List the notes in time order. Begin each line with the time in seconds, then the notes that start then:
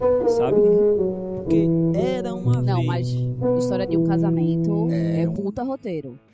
0.00 B3
0.23 A#3
0.50 G#3
0.97 F#3
1.47 E3
1.96 F#3
2.44 B2
3.41 B3
3.88 E3